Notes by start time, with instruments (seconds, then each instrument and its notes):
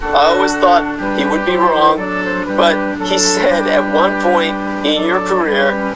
0.00 bassoon D3, clarinet D4, oboe F#4, flute A4
0.97 bassoon G3, oboe G4, flute B4
1.46 bassoon F#3, clarinet E4, flute C5
1.76 bassoon E3
1.96 bassoon F#3, clarinet D4, oboe A4, flute D5
2.24 flute C5
2.45 bassoon G3, oboe G4, flute B4
2.98 bassoon F#3, flute A4, oboe A4
3.47 bassoon G3, oboe G4, flute B4
4.94 bassoon F#3, oboe A4, flute D5
5.45 bassoon G3, oboe G4, flute B4
5.70 clarinet C#4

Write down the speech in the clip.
I always thought he would be wrong. But he said at one point in your career,